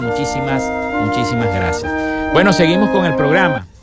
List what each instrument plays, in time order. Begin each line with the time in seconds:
0.00 tuba A#3, trombone D4, horn A#4, trumpet F5
0.48 tuba C4, trombone D#4
0.90 tuba D4, trombone F4
1.36 tuba A#3, trombone D4
1.82 tuba D#4, trombone D#4, trumpet G5
2.29 tuba D4
2.69 tuba C4, horn C5, trumpet G#5
3.17 trumpet G5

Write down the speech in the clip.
Muchísimas, muchísimas gracias. Bueno, seguimos con el programa